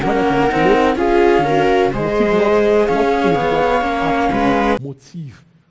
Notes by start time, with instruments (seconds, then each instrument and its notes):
0.00 cello A#3, viola C#4 A#4, flute F#5
0.48 cello C4, viola D#4
0.96 cello C#4, viola F4 G#4, flute F5
1.44 viola F#4 A#4
1.92 cello G#3, viola G#4 C5, flute D#5
2.86 cello C#4, viola C#5, flute F5
3.35 cello B3
3.81 cello A#3, viola C#4
4.30 cello G#3, viola B4